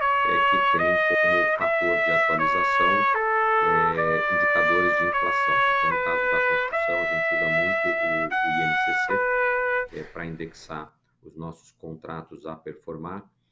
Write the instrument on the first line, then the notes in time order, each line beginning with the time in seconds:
trumpet
0.00 C#5
0.78 D#5
1.60 E5
2.38 C#5
3.14 A4
3.97 D5
5.13 C#5
5.90 B4
6.71 E5
8.30 F#5
9.08 B4